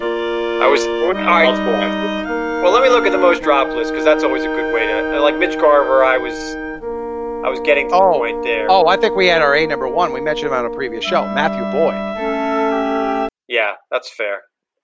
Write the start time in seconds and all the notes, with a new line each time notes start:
0.00 A#3 F4 A#4 D5
1.10 G3 D#4 D#5
2.25 A#3 F5
2.83 D4
3.40 D#3 D#4 G5
6.79 A#3 D4 F5
11.03 G3 E5
12.15 A3 C#4 A4
12.71 G4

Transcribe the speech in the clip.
I was What would multiple answers? well. Let me look at the most drop list because that's always a good way to like Mitch Garver. I was, I was getting to the Oh. point there. Oh, I think we had our A number one. We mentioned him on a previous show. Matthew Boyd. Yeah, that's fair.